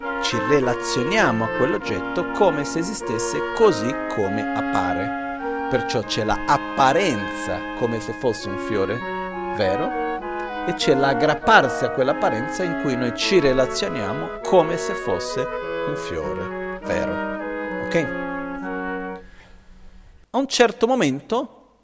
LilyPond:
<<
  \new Staff \with { instrumentName = "flute" } { \time 4/4 \tempo 4 = 100 ais'8 c''8 cis''4 c''4 ais'4~ | ais'4 cis''4 dis''4 f''4~ | f''4 g''4 gis''2~ | gis''2. ais''8 gis''8 |
fis''4 gis''8 fis''8 f''4 dis''4 | gis''4 e''2.~ | e''4 dis''4 cis''2 | dis''4 b'4 cis''4 ais'4 | }
  \new Staff \with { instrumentName = "oboe" } { \time 4/4 f'8 a'8 ais'4 a'4 f'4~ | f'4 ais'4. gis'4.~ | gis'4 ais'4 c''2~ | c''2 cis''2 |
dis''8 cis''8 b'4 f'8 fis'16 gis'16 fis'4 | gis'2 cis''4 b'4 | cis''4. b'4. ais'8 gis'8 | ais'4 gis'2 fis'4 | }
  \new Staff \with { instrumentName = "clarinet" } { \time 4/4 cis'8 dis'8 f'4. dis'8 cis'4~ | cis'4 f'4 dis'4 cis'4~ | cis'2 dis'2~ | dis'2 f'4 fis'8 f'8 |
dis'4 f'8 dis'8 d'4 ais4 | dis'4 cis'8 dis'8 e'8 fis'8 gis'4 | fis'4. gis'16 a'16 gis'4 fis'4 | dis'2 cis'2 | }
  \new Staff \with { instrumentName = "bassoon" } { \time 4/4 cis'8 c'8 ais4 f4 ais,4~ | ais,4 ais4 c'4 cis'4~ | cis'4 ais4 gis2~ | gis2 cis'4 fis4 |
b8 ais8 gis4 ais4 dis4 | c'4 cis'4 a4 gis4 | ais4 b4 e4 fis4 | g4 gis8 fis8 f4 fis4 | }
>>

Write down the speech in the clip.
ci relazioniamo a quell'oggetto come se esistesse così come appare. Perciò c'è l'apparenza come se fosse un fiore vero e c'è l'aggrapparsi a quell'apparenza in cui noi ci relazioniamo come se fosse un fiore vero. Ok? A un certo momento